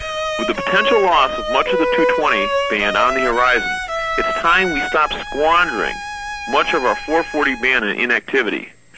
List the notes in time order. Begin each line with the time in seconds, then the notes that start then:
0.00 D#5
0.55 C#5
1.11 D#5
1.66 B4
2.21 C#5
2.79 D#5
3.07 E5
3.32 F#5
3.88 E5
4.43 F#5
5.03 G#5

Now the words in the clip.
With the potential loss of much of the 220 band on the horizon, it's time we stop squandering much of our 440 band in inactivity.